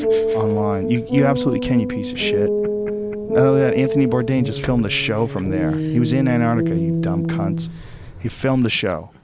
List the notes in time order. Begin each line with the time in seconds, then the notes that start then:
0.00 A3
1.09 B3
2.19 G#3
3.28 A3
4.35 C#3
5.45 D#3
6.52 E3